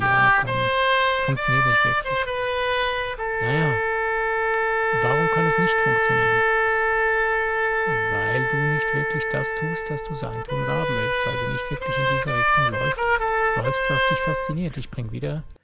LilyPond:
\new Staff \with { instrumentName = "oboe" } { \time 4/4 \tempo 4 = 132 g'4 c''2 d''4~ | d''8 c''8 b'2 a'4~ | a'1~ | a'1~ |
a'1~ | a'2. b'4~ | b'2 c''4 d''4 | c''8 ais'8 a'4 c''2 | }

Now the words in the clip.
ja, komm, funktioniert nicht wirklich. Naja, warum kann es nicht funktionieren? Weil du nicht wirklich das tust, das du sein, tun oder haben willst, weil du nicht wirklich in dieser Richtung läufst, läufst, was dich fasziniert. Ich bringe wieder